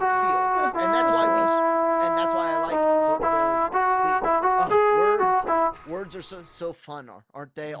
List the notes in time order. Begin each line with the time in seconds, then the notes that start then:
0.00 F#4
0.74 E4
2.70 D#4
3.22 E4
3.73 F#4
4.24 E4
4.42 F#4
4.70 G#4
5.19 F#4
5.47 E4